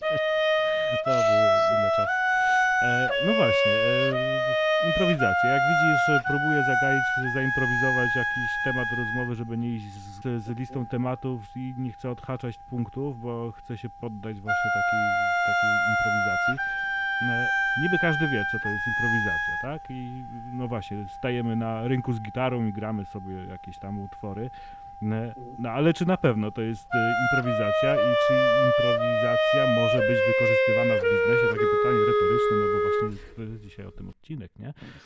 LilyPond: \new Staff \with { instrumentName = "clarinet" } { \time 4/4 \tempo 4 = 58 dis''4 e''4 fis''4 cis''4 | dis''4 f''4 fis''4 gis''4~ | gis''4 g''2.~ | g''2 f''2 |
g''2 gis''4 g''4~ | g''1~ | g''2 f''8 dis''8 d''4 | dis''4 c''4 ais'8 gis'4. | }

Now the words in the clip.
To były inne czasy. E, no właśnie, e, improwizacja. Jak widzisz, próbuję zagaić, zaimprowizować jakiś temat rozmowy, żeby nie iść z, z listą tematów i nie chcę odhaczać punktów, bo chcę się poddać właśnie takiej, takiej improwizacji. E, niby każdy wie, co to jest improwizacja, tak? I no właśnie, stajemy na rynku z gitarą i gramy sobie jakieś tam utwory. No ale czy na pewno to jest y, improwizacja i czy improwizacja może być wykorzystywana w biznesie? Takie pytanie retoryczne, no bo właśnie jest y, dzisiaj o tym odcinek, nie?